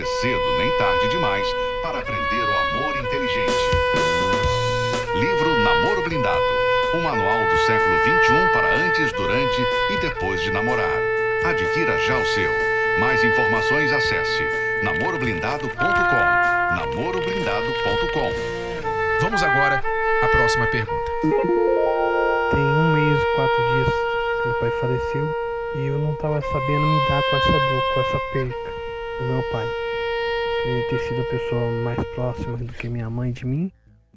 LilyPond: \new Staff \with { instrumentName = "oboe" } { \time 4/4 \tempo 4 = 59 b'2 cis''4 b'4~ | b'4 ais'4 b'4 a'4~ | a'4 b'4 a'2~ | a'2.~ a'8 f'8~ |
f'8 ais'2 a'8 g'8 a'8~ | a'8 ais'2.~ ais'8~ | ais'2 c''2 | ais'1 | }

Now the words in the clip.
é cedo nem tarde demais para aprender o amor inteligente. Livro Namoro Blindado. O manual do século XXI para antes, durante e depois de namorar. Adquira já o seu. Mais informações acesse namoroblindado.com. namoroblindado.com. Vamos agora à próxima pergunta. Tem um mês e quatro dias que meu pai faleceu e eu não estava sabendo me dar com essa dor, com essa perca do meu pai. Por ele ter sido a pessoa mais próxima do que minha mãe de mim,